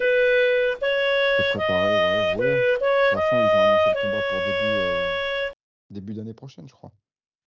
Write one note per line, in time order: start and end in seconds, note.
0.00 0.77 B4
0.81 1.57 C#5
1.57 2.36 D#5
2.38 2.77 B4
2.80 3.15 C#5
3.15 3.94 D#5
3.94 5.52 C#5